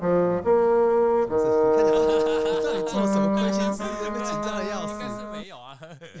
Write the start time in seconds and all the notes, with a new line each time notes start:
0.00 F3
0.44 A#3
1.28 D#3
2.92 G3
3.78 G#3